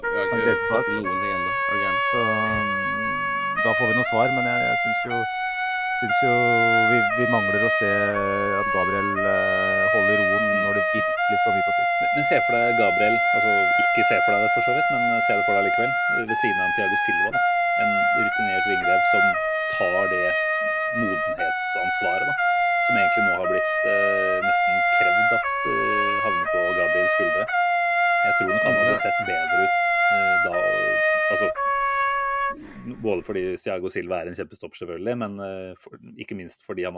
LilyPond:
\new Staff \with { instrumentName = "trumpet" } { \time 4/4 \tempo 4 = 59 ais'4 cis''2~ cis''8 dis''8 | f''4 fis''4 f''4 dis''4 | cis''4 dis''2 f''4~ | f''1 |
gis''4 f''4 fis''8 f''8 dis''4~ | dis''4 fis''4 f''4 dis''4 | f''4 cis''4 dis''4 f''4 | dis''8 f''16 fis''16 f''4 dis''4 cis''4 | }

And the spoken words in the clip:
vi har St. James Park. noen ting ennå. Er du gæren? Så um, da får vi noe svar, men jeg, jeg syns jo synes jo vi, vi mangler å se at Gabriel uh, holder roen Mm. når det virkelig står mye på spill. Men, men se for deg Gabriel, altså ikke se for deg det for så vidt, men se det for deg likevel, ved siden av en Tiago Silva. da. En rutinert ringrev som tar det modenhetsansvaret, da. Som egentlig nå har blitt eh, nesten krevd at eh, havner på Gabriels skuldre. Jeg tror nok han Mm, hadde sett bedre ut eh, da Altså både fordi Thiago Silva er en kjempestopp, selvfølgelig, men eh, for, ikke minst fordi han